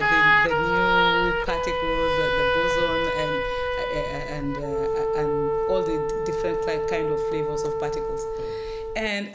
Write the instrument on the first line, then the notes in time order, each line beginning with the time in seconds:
oboe
0.00 G#4
0.49 A#4
1.47 B4
4.61 A4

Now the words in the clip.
uh, the, the, new particles, uh, the boson, and uh, and uh, and all the different kind of flavors of particles. Mm. And